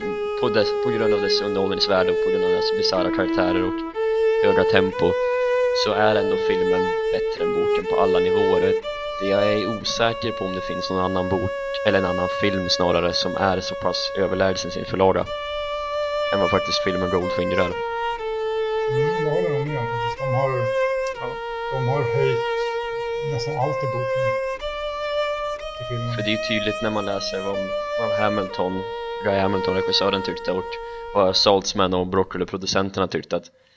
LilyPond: \new Staff \with { instrumentName = "violin" } { \time 4/4 \tempo 4 = 61 gis'2 a'4 e'4 | a'4 b'4 a'4. gis'8 | a'4 d''4 cis''2~ | cis''2.~ cis''8 d''8~ |
d''4. c''8 ais'8 a'4. | ais'8 c''4 ais'2~ ais'8 | c''4 d''4 dis''2 | d''4 ais'2. | }